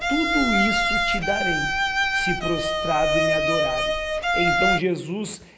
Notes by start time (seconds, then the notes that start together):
0.00 F5
1.21 G5
2.40 D#5
4.22 F5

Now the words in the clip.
Tudo isso te darei, se prostrado me adorares. Então Jesus